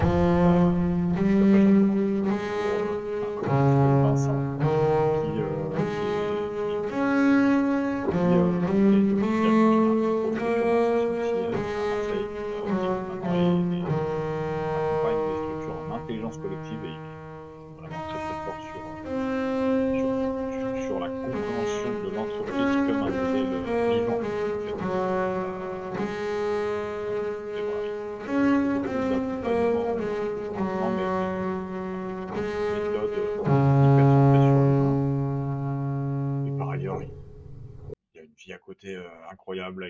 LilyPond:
\new Staff \with { instrumentName = "double bass" } { \time 4/4 \tempo 4 = 52 f4 g4 gis4 cis4 | dis4 gis4 cis'4 f8 g8 | a4 ais4 gis4 fis8 f8 | dis2.~ dis8 dis'8~ |
dis'8 c'2 gis4 cis'8 | c'8 ais8 gis8 fis4 gis4.~ | gis8 cis'8 c'8 ais8 gis8 fis4. | gis4 cis2. | }